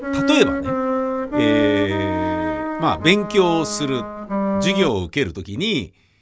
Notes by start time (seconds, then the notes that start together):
0.00 C#4
0.63 C4
1.30 D4
1.88 D#4
3.00 G#3
4.28 G3